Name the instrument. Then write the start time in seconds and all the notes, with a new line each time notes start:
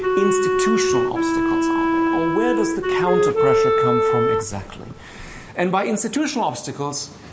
clarinet
0.00 F#4
1.12 E4
2.79 F#4
3.05 G#4
3.34 A4